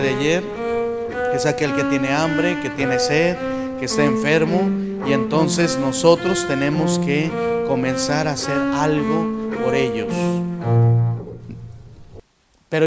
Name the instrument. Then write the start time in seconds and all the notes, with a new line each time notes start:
double bass
0.00 G#3
0.55 A#3
1.12 B3
1.64 C#4
2.23 D4
2.80 B3
3.34 C4
3.90 A3
4.45 G3
5.05 A3
5.31 F3
5.60 C4
6.17 F4
6.72 F3
7.29 A#3
7.84 C4
8.42 C#4
8.96 A3
9.54 A#3
10.09 F3
10.62 A#2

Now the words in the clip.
de ayer, es aquel que tiene hambre, que tiene sed, que está enfermo, y entonces nosotros tenemos que comenzar a hacer algo por ellos. Pero